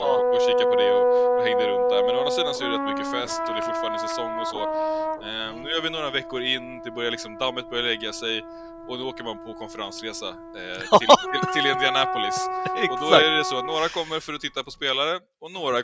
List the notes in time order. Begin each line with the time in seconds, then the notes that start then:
0.00 B3
2.59 C#4
3.24 E4
4.56 D#4
5.18 E4
11.22 F#4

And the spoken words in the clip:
Ja. och kikade på det och, och hängde runt där. Men å andra sidan så är det rätt mycket fest och det är fortfarande säsong och så. Eh, Mm. Nu är vi några veckor in, det börjar liksom, dammet börjar lägga sig och nu åker man på konferensresa eh, till, till, till Indianapolis. Och då är det så att några kommer för att titta på spelare och några